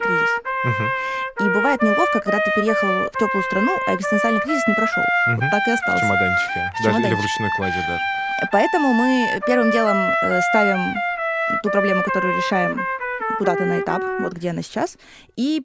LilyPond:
\new Staff \with { instrumentName = "trumpet" } { \time 4/4 \tempo 4 = 134 ais'4 c''2 ais'4 | d''4 dis''4 d''4 c''4~ | c''4 d''4 e''4 f''4 | g''4 f''4. g''8 a''4~ |
a''4 g''2 a''4~ | a''4 d''4 e''4 f''4 | g''8 f''8 e''4 d''4 c''4 | d''8 c''8 b'8 a'8 g'4 fis'4 | }